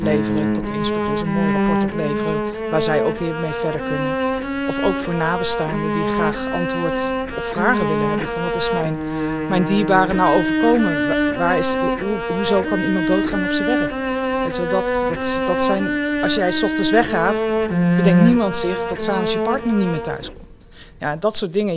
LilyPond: \new Staff \with { instrumentName = "cello" } { \time 4/4 \tempo 4 = 95 gis,4 gis4 g4 gis4 | a4 ais4 c'4 cis'4 | ais4 gis4 c'4. ais8 | gis4 ais4 dis2 |
dis'4 d'4 c'4 ais4 | dis'4 d'4 c'4 b4 | c'4 d'4 dis'4 a4 | f4 ais4 a4 ais4 | }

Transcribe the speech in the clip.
leveren, dat de inspecteurs een mooi rapport opleveren waar zij ook weer mee verder kunnen. Of ook voor nabestaanden die graag antwoord op vragen willen hebben van wat is mijn, mijn dierbare nou overkomen? Waar is, hoe, hoezo kan iemand doodgaan op zijn werk? Weet dat, dat zijn, als jij s ochtends weggaat, bedenkt niemand zich dat s'avonds je partner niet meer thuis komt. Ja, dat soort dingen.